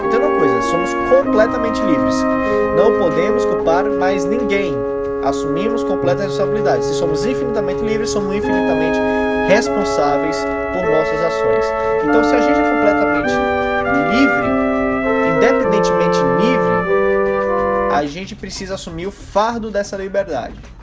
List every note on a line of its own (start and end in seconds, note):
0.00 1.21 A#3
0.00 1.23 C#4
0.00 0.60 G4
0.00 1.22 C#5
0.63 1.23 F4
1.23 3.63 C4
1.23 2.44 C4
1.23 2.43 D#4
1.23 3.63 D#5
2.44 3.62 G#3
2.44 10.83 G#4
3.62 6.02 C#4
3.62 8.44 C#4
3.62 8.42 F5
6.02 8.42 C#3
8.42 9.60 C4
8.42 9.64 D#4
8.42 9.62 G#5
9.60 10.80 C#4
9.60 10.81 C#4
9.60 12.04 E5
10.81 12.02 A3
10.81 13.21 A4
10.81 12.03 C#5
12.02 13.21 D4
12.02 15.02 D5
12.02 13.23 F5
13.22 14.43 B3
13.22 15.03 G4
13.22 13.83 G5
13.84 14.43 F5
14.43 15.63 C4
14.43 15.63 E5
15.02 15.34 A4
15.02 16.82 C5
15.34 15.63 A#4
15.63 16.84 F3
15.63 16.84 A4
15.63 18.00 D5
16.84 18.00 G3
16.84 17.45 G4
16.84 18.00 B4
17.46 18.00 F4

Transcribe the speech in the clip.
Então, uma coisa, somos completamente livres. Não podemos culpar mais ninguém assumimos completa responsabilidade. Se somos infinitamente livres, somos infinitamente responsáveis por nossas ações. Então, se a gente é completamente livre, independentemente livre, a gente precisa assumir o fardo dessa liberdade,